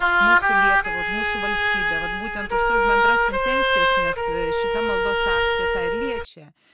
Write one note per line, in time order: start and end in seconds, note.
0.00 0.40 F4
0.41 0.83 G4
0.83 2.49 G#4
2.50 3.32 A#4
3.32 4.15 C5
4.16 6.24 A#4